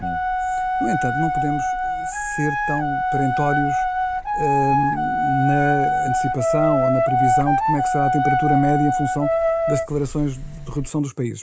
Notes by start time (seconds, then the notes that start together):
0.00 F#5
2.11 G#5
2.79 F#5
4.24 G#5
4.95 F#5
6.36 E5
7.07 F#5
7.45 G5
7.59 A5
7.76 F#5
9.17 E5